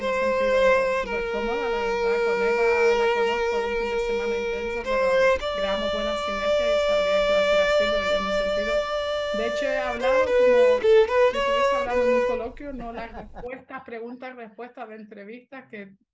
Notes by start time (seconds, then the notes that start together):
0.00 C5
1.05 A#4
4.84 C5
5.40 D5
10.00 C5
10.26 B4
10.82 A4
11.08 B4
11.33 C#5
11.89 B4